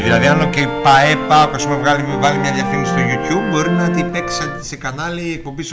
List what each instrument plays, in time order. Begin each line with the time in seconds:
0.00 cello F3, saxophone C4, flute A4, oboe F5
0.51 cello A#3, saxophone D4, flute A#4
1.02 cello A3, saxophone C4, flute C5
1.29 flute A#4
1.53 cello D3, saxophone D4, flute A4
2.06 cello G3, flute G4, oboe A#4
2.59 saxophone A#3, oboe D5
2.83 cello F3
3.08 cello D#3, oboe C5
3.59 cello F3, saxophone A3, flute F4
4.10 cello A#2, saxophone F3, oboe D5